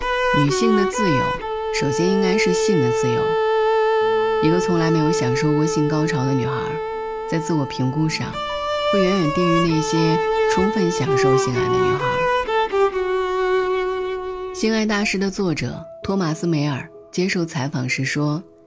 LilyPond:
\new Staff \with { instrumentName = "violin" } { \time 4/4 \tempo 4 = 130 b'4 fis'4 b'4 a'4~ | a'1~ | a'1~ | a'1~ |
a'2 d''2 | cis''4 a'2. | g'4 fis'4 b'4 a'8 g'8 | fis'1 | }